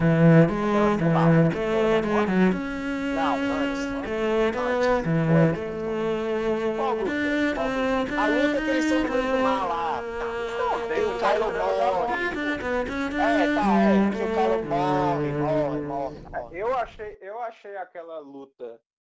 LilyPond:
\new Staff \with { instrumentName = "cello" } { \time 4/4 \tempo 4 = 119 e4 gis4 e4 a4 | gis8 fis8 cis'2. | a4 b4 e4 a4~ | a2 d'4 c'4 |
d'4 dis'4 c'4 ais4~ | ais1 | f'8 d'8 b8 cis'8 d'4 g4 | a4 d2. | }